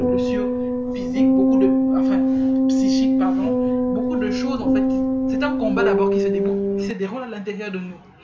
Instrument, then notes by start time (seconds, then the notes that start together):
tuba
0.00 B3
1.14 C4
3.44 B3
4.64 C4
5.75 G3